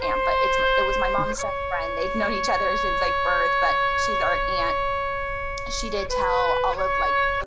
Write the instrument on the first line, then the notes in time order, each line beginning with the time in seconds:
oboe
0.00 C5
1.38 C#5
6.09 B4
6.76 C#5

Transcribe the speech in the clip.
aunt, but it's it was my mom's best friend. They've known each other since like birth, but she's our aunt. She did tell all of like the